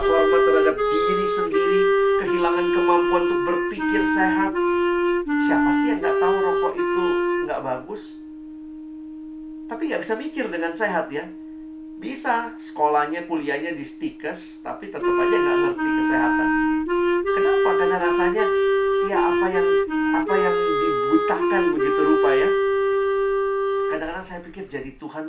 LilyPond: \new Staff \with { instrumentName = "clarinet" } { \time 4/4 \tempo 4 = 80 g'4 gis'4 g'4 f'4~ | f'4 dis'4 f'4 d'4 | g'4 f'4 dis'2~ | dis'1~ |
dis'1 | f'4 dis'4. f'8 g'4 | f'8 g'4 f'8 g'8 dis'8 gis'4~ | gis'8 f'8 g'2. | }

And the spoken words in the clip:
hormat terhadap diri sendiri. Kehilangan kemampuan untuk berpikir sehat. Siapa sih yang nggak tahu rokok itu nggak bagus? Tapi nggak bisa mikir dengan sehat ya. Bisa sekolahnya, kuliahnya di stikes, tapi tetap aja nggak ngerti kesehatan. Kenapa? Karena rasanya ya apa yang apa yang dibutakan begitu rupa ya. Kadang-kadang saya pikir jadi Tuhan